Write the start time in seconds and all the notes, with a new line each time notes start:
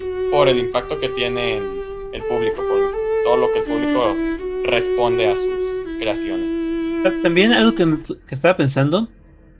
0.00 F#4
0.72 G4
2.19 A4
2.57 G4
2.93 A4
3.66 D4
4.03 E4
4.39 F#4
5.85 E4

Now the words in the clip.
por el impacto que tiene en el público. Por todo lo que el público responde a sus creaciones. También algo que, que estaba pensando